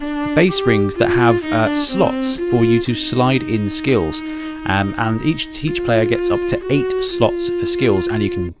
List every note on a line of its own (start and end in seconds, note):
0.00 0.47 D4
0.47 0.94 G4
0.95 1.42 F4
1.42 1.62 D#4
1.62 1.86 D4
1.88 2.35 C4
2.38 2.85 F4
2.87 5.66 D#4
5.66 6.61 F4
6.61 7.08 F#4
7.10 8.49 F4